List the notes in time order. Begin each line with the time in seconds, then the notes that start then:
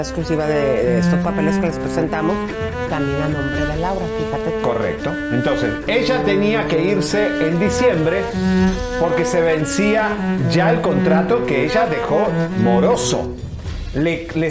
0.00 C4
0.22 B3
0.42 A3
0.85 F3
1.25 G3
1.67 C3
2.07 G#3
2.51 A3
2.72 B3
2.90 C#4
3.33 D4
3.75 A3
4.99 D4
5.85 D3
7.10 D4
7.52 B3
7.94 A#3
8.32 F#3
8.74 B3
9.48 C4
9.59 C#4
9.99 G#3
10.18 F#3
10.42 E3
10.84 F#3
11.26 B2
11.67 B3
11.87 A#3
12.07 G#3
12.28 E3
12.49 F#3
12.95 B2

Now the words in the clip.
exclusiva de, de estos papeles que les presentamos, también a nombre de Laura, fíjate. tú. Correcto. Entonces, ella tenía que irse en diciembre porque se vencía ya el contrato que ella dejó moroso. Le, le